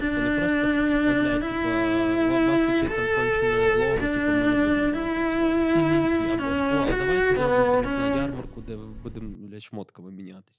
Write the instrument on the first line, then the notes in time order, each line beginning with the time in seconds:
cello
0.00 D4
1.41 E4
2.88 A4
4.00 D4
4.93 E4
6.38 C#4
6.91 F#4
7.36 B3
7.84 C#4